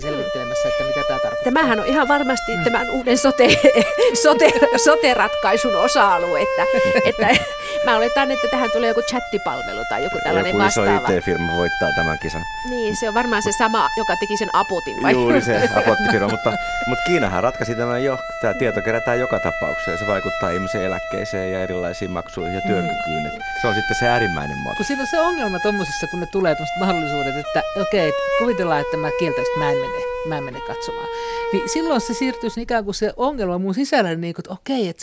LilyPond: \new Staff \with { instrumentName = "violin" } { \time 4/4 \tempo 4 = 59 d''4. dis''8 f''4 d''4 | ais'4 d''4 c''4 d''4~ | d''4 f''2 g''4 | a''2. g''4 |
f''4 e''2.~ | e''2 f''4 g''4 | gis''2 f''4 dis''8 cis''8 | b'2 ais'2 | }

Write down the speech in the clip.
selvittelemässä, että mitä tämä tarkoittaa. Tämähän on ihan varmasti mm. tämän uuden sote, sote, sote-ratkaisun osa-alue. Että, että mä oletan, että tähän tulee joku chattipalvelu tai joku tällainen joku vastaava. Joku iso IT-firma voittaa tämän kisan. Niin, se on varmaan se sama, joka teki sen apotin. Vai? Juuri se apottifirma, mutta, mutta Kiinahan ratkaisi tämän jo. Tämä tieto kerätään joka tapauksessa ja se vaikuttaa ihmisen eläkkeeseen ja erilaisiin eläkemaksuihin ja työkykyyn. Et se on sitten se äärimmäinen muoto. Kun siinä on se ongelma tuommoisissa, kun ne tulee tuommoiset mahdollisuudet, että okei, että kuvitellaan, että mä kieltäisin, että mä en mene, mä en mene katsomaan. Niin silloin se siirtyisi ikään kuin se ongelma mun sisällä, niin kuin, että okei, että